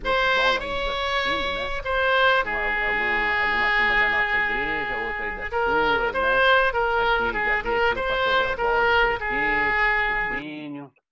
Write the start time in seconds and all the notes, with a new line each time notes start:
0.04 C5
0.60 C#5
1.84 C5
2.45 G#4
5.51 A#4
6.13 C5
6.73 A#4
7.33 G#4
7.64 A#4
7.95 C5
8.57 A#4
9.19 G#4